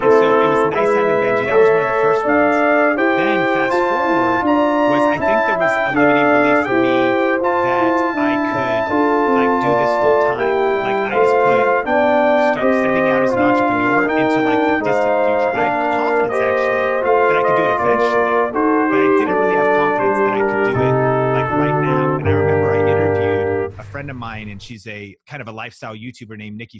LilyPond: <<
  \new Staff \with { instrumentName = "trumpet" } { \time 4/4 \tempo 4 = 81 a'4 e''2 f''4 | g''4 a''4 ais''4 a''8 g''8 | f''4 g''4 a''2~ | a''2 g''4 f''4 |
g''4 dis''4 f''4 g''4 | f''2 dis''4 f''8 dis''8 | d''4 c''4 d''4 c''8 ais'8 | a'2 g'2 | }
  \new Staff \with { instrumentName = "horn" } { \time 4/4 e'4 b'4 cis''4 d''4 | c''2 d''4 e''4 | d''4 c''2 e''4 | a'4 d''4 g'4 c''4 |
d''4 c''4. ais'4. | c''4 ais'4 c''2 | ais'4 a'8 g'8 a'4 g'4~ | g'4 fis'4 d'2 | }
  \new Staff \with { instrumentName = "trombone" } { \time 4/4 c'4 e'4 a'2 | g'4 f'2 e'4 | a'4 g'4 f'4 e'4 | f'2 e'4 f'4 |
d'4 g'4 f'4 dis'8 d'8 | dis'4 d'4 g'4 f'4~ | f'4 fis'8 g'8 d'2 | dis'4 d'8 c'8 ais2 | }
  \new Staff \with { instrumentName = "tuba" } { \time 4/4 a4 gis4 a4 d'4 | e'4 f'8 e'8 d'4 cis'4 | d'4 e'4 f'8 e'8 d'8 cis'8 | d'8 c'8 ais8 a8 ais8 g8 a4 |
b4 c'4 d'4 dis'4 | gis4 ais2 a4 | ais4 dis'4 fis4 g4 | c4 d4 g,2 | }
>>